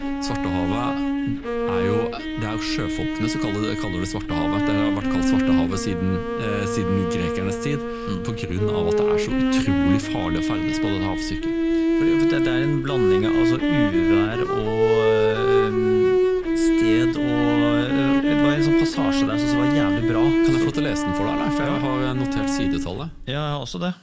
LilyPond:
\new Staff \with { instrumentName = "viola" } { \time 4/4 \tempo 4 = 84 cis'2 ais4 dis'4~ | dis'2 d'4 c'4 | ais1 | gis4 c'8 cis'8 dis'2 |
e'2 fis'8 e'8 d'8 e'8 | fis'16 g'16 a'4 g'8 fis'4 e'4 | d'4 cis'8 d'8 e'8 cis'8 d'4 | e'4 d'2 cis'4 | }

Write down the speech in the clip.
Svartehavet er jo, det er jo sjøfolkene som kaller det, kaller det Svartehavet. Det har vært kalt Svartehavet siden, eh, siden grekernes tid. Mm. Pga. at det er så utrolig farlig å ferdes på dette havstykket. For det, det er en blanding av altså, uvær og øh, sted og Det var en sånn passasje der som var jævlig bra. Kan jeg få til å lese den for deg? Eller? For jeg har notert sidetallet. Ja, jeg har også det.